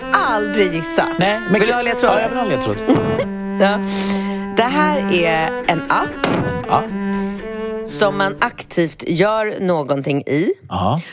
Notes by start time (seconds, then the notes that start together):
0.00 C4
0.25 D4
0.73 E4
1.25 F4
1.73 B3
2.23 C4
2.74 A3
3.20 G3
4.69 F#3
4.92 G3
5.18 A3
5.39 B3
5.67 C#4
5.89 D4
6.14 C#4
6.40 B3
6.64 A3
6.89 G3
7.41 A3
7.89 D3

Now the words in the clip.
aldrig gissa. Nej, men vill du ha ledtrådar? Ja, jag vill ha en ledtråd. ja. Det här är en app. En app? Som man aktivt gör någonting i Aha.